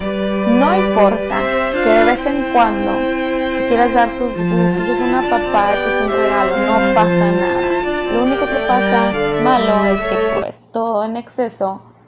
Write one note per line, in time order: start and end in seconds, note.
0.00 1.29 G3
0.00 1.74 G4
0.00 1.32 B4
0.00 1.30 D5
1.29 1.72 C4
1.29 1.96 C5
1.29 1.73 E5
1.72 2.15 D4
1.72 2.15 F4
1.72 2.17 F5
1.96 2.13 B4
2.13 4.33 C4
2.13 4.33 E4
2.13 5.18 C5
2.13 4.35 G5
4.34 4.77 F3
4.34 5.64 F4
4.34 5.67 A5
4.77 4.97 F4
4.97 5.19 E4
5.22 5.44 D4
5.22 6.09 D5
5.44 5.64 C4
5.64 6.08 B3
5.64 6.53 G4
5.64 6.08 G5
6.08 6.53 C4
6.08 7.83 C5
6.08 6.50 E5
6.50 6.73 G#3
6.50 6.96 C4
6.50 6.94 F5
6.73 6.94 G3
6.94 7.38 F3
6.94 8.27 F4
6.94 8.24 A5
7.38 7.59 F4
7.60 7.81 E4
7.83 8.05 D4
7.83 10.00 D5
8.05 8.26 C4
8.25 8.47 A#3
8.25 8.47 G4
8.25 9.12 G5
8.47 8.68 A3
8.47 8.58 C4
8.61 8.69 A4
8.68 9.12 G3
8.68 9.11 A#4
9.11 9.55 D3
9.11 9.55 A4
9.11 9.33 F5
9.33 10.42 E5
9.55 9.98 G3
9.55 9.76 A#4
9.76 9.98 G4
9.98 10.42 A3
9.98 10.33 A4
9.98 10.43 C#5
10.33 10.43 G4